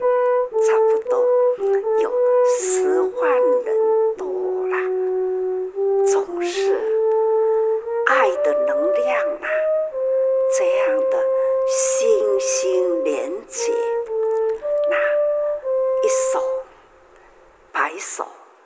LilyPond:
\new Staff \with { instrumentName = "horn" } { \time 4/4 \tempo 4 = 115 b'4 a'4 b'4 g'8 a'8 | b'4 fis'4 b'4 a'4 | fis'2. g'4 | f'8 g'8 a'2 ais'8 c''8 |
d''2 dis''4 c''4~ | c''1~ | c''2 ais'4 a'4 | d''2 c''2 | }